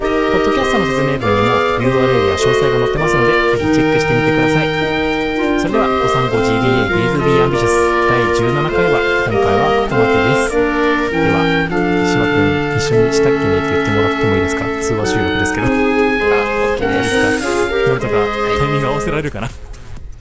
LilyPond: <<
  \new Staff \with { instrumentName = "oboe" } { \time 4/4 \tempo 4 = 100 dis''2 f''4 dis''4~ | dis''4 d''4 g''2~ | g''4. dis''4 f''4. | dis''8 d''4. dis''8 f''4 dis''8~ |
dis''8 f''4 d''4 g''4 f''8~ | f''4. e''2~ e''8~ | e''4 fis''4 gis''2 | fis''4 f''4 dis''2 | }
  \new Staff \with { instrumentName = "viola" } { \time 4/4 ais'4 c''4 d''4 c''4~ | c''4 ais'2.~ | ais'4. c''2 ais'8 | a'8 ais'2 c''4 ais'8~ |
ais'8 c''4 ais'2 a'8~ | a'1~ | a'2 gis'4 c''4 | ais'4 gis'8 ais'8 c''2 | }
  \new Staff \with { instrumentName = "clarinet" } { \time 4/4 g'2 gis'4 g'4 | fis'4 f'4 dis'2~ | dis'4 f'8 g'4 c'4 f'8~ | f'2.~ f'8 ais8~ |
ais8 c'4 d'4 cis'4 d'8~ | d'4. cis'2~ cis'8~ | cis'4 dis'2 gis'4 | cis'8 dis'8 f'8 g'8 gis'2 | }
  \new Staff \with { instrumentName = "tuba" } { \time 4/4 dis'4 c'4 b4 c'8 ais8 | a4 ais4 dis2 | dis'4 d'8 c'8 ais8 a8 g8 f8~ | f8 ais2 a4 g8~ |
g8 a4 ais4 e4 f8~ | f8 d4 a2~ a8~ | a4 fis4 c'4 gis4 | ais8 c'8 cis'4 gis2 | }
>>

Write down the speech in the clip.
ポッドキャストの説明文にも URL や詳細が載ってますので、ぜひチェックしてみてください。それでは、ドサンコ GBA ゲイズビーアンビシャス第17回は、今回はここまでです。では、芝くん、一緒にしたっけね？って言ってもらってもいいですか？通話収録ですけど。い あ、OK いで。ですすか？なんとかはいタイミング合わせられるかな、ちょ